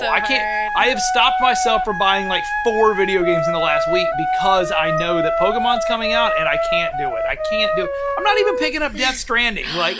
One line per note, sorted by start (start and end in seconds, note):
0.00 0.92 G#5
0.93 1.85 F#5
1.86 3.20 G#5
3.20 4.12 E5
4.12 4.58 F#5
4.58 5.04 D#5
5.05 5.51 E5
5.51 5.74 F#5
5.74 5.97 E5
6.00 6.44 D#5
6.44 6.90 E5
6.91 7.09 F#5
7.09 7.32 E5
7.36 7.82 D#5
7.82 8.28 C#5
8.28 8.74 B4